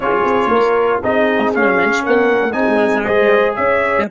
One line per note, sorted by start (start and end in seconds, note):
0.00 0.23 C#4
0.00 1.03 F4
0.00 0.49 G#4
0.00 1.01 C#5
0.23 0.49 C4
0.49 1.01 A#3
0.49 0.99 A#4
1.02 1.54 C4
1.02 1.53 D#4
1.02 2.03 G#4
1.02 1.54 D#5
1.54 2.51 C#4
1.54 2.05 C#4
1.54 2.05 F5
2.03 2.54 A#3
2.03 2.53 A#4
2.03 2.52 F#5
2.51 3.05 C4
2.51 3.02 D#4
2.51 3.03 G#4
2.51 3.03 G#5
3.03 3.57 G#3
3.03 4.04 G#4
3.03 3.54 C5
3.03 3.54 D#5
3.55 4.04 C#4
3.55 4.04 C#5
3.55 4.04 E5